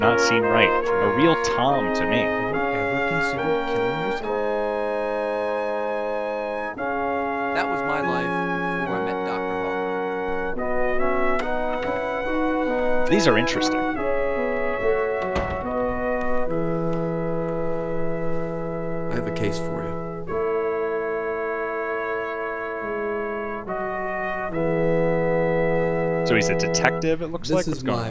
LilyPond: <<
  \new Staff \with { instrumentName = "trumpet" } { \time 4/4 \tempo 4 = 71 ais'8 c''8 cis''4 dis''4 f''4 | g''4 gis''2. | f''4. gis''4 fis''4.~ | fis''8 dis''8 e''8 fis''2 gis''8 |
fis''8 e''2 dis''4 e''8~ | e''1 | cis''1 | dis''4 e''2. | }
  \new Staff \with { instrumentName = "horn" } { \time 4/4 f'4 ais'4 gis'2 | ais'4 c''2. | gis'2~ gis'8 ais'4.~ | ais'8 fis'4 b'2~ b'8~ |
b'8 cis''2 b'4.~ | b'1 | a'1~ | a'4 gis'2. | }
  \new Staff \with { instrumentName = "trombone" } { \time 4/4 cis'8 dis'8 f'4 dis'4 cis'4~ | cis'4 dis'2. | cis'1~ | cis'8 b8 cis'8 dis'8 e'8 fis'8 dis'8 e'8 |
fis'8 gis'4 fis'2 gis'8~ | gis'1 | e'1 | fis'4 b2. | }
  \new Staff \with { instrumentName = "tuba" } { \time 4/4 ais2 c'4 cis'4 | ais4 gis2. | cis'4. f4 fis4.~ | fis8 b4. cis'8 dis'8 b8 e'8 |
dis'8 cis'8 b8 a8 fis8 b4 e8~ | e1 | a2. gis4 | fis4 e2. | }
>>